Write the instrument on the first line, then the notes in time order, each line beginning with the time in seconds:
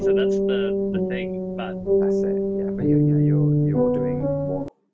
tuba
0.00 G3
0.92 F#3
1.85 G3
2.80 D3
3.74 B3
4.19 C#4